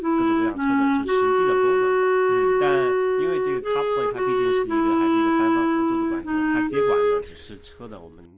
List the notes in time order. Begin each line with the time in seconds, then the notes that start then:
0.00 E4
0.53 C#4
1.04 F#4
3.62 G#4
4.14 F#4
4.66 E4
6.22 D#4
6.70 G#4